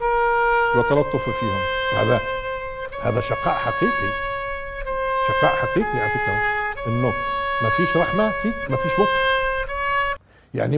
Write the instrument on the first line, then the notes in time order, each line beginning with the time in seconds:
oboe
0.00 A#4
0.94 C5
2.91 C#5
4.85 C5
5.79 G#4
6.75 C#5
8.70 C5
9.67 C#5